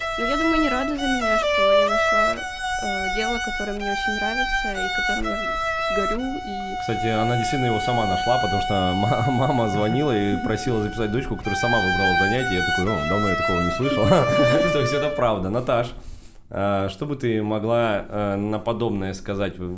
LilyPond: \new Staff \with { instrumentName = "violin" } { \time 4/4 \tempo 4 = 126 e''2 fis''8 e''8 d''4 | e''4 fis''2. | g''2 fis''4 e''4~ | e''4 fis''2.~ |
fis''1~ | fis''1 | g''2 fis''4 e''4~ | e''4 d''2. | }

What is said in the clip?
Но я думаю, они рады за меня, что я нашла э, дело, которое мне очень нравится, и которым я горю, и... Кстати, она действительно его сама нашла, потому что ма- мама звонила и просила записать дочку, которая сама выбрала занятие. Я такой, о, давно я такого не слышал. То есть это правда. Наташ, а, что бы ты могла а, на подобное сказать?